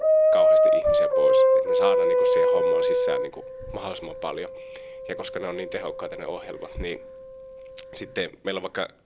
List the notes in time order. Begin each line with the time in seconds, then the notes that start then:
0.00 D#5
0.83 D5
1.11 C5
1.65 B4
3.33 C5